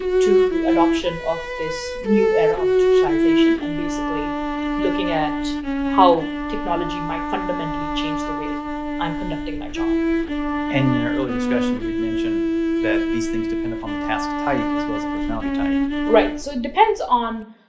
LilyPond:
\new Staff \with { instrumentName = "viola" } { \time 4/4 \tempo 4 = 117 fis'4 e'4 b'2 | a'4 fis'4 e'4 d'4~ | d'2. cis'4 | d'1~ |
d'2. e'4 | d'2 b4 e'4~ | e'2. d'4~ | d'2 cis'4 d'4 | }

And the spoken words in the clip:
to adoption of this new era of digitization and basically looking at how technology might fundamentally change the way I'm conducting my job. And in our earlier discussion, you'd mentioned that these things depend upon the task type as well as the personality type. Right. So it depends on